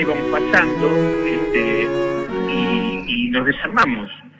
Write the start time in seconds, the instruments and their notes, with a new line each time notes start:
0.00 cello B2, viola D#4, violin F#4 B4
0.74 cello E3, viola E4, violin G#4
1.14 cello D#3
1.50 cello C#3, viola F4, violin C#5
2.28 cello F#3, viola C#4, violin F#4 A#4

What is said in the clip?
íbamos pasando este, y, nos desarmamos.